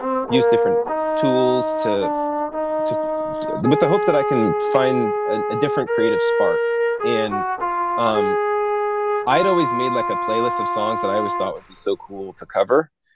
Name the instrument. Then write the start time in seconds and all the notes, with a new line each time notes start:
trombone
0.00 C4
0.29 A#3
0.88 D#4
1.99 D4
2.52 D#4
3.63 G#4
5.86 A#4
6.99 G#4
7.30 F#4
7.60 F4
8.13 G#4
9.29 F4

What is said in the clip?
use different tools to to with the hope that I can find a, a different creative spark. And um, I'd always made like a playlist of songs that I always thought would be so cool to cover.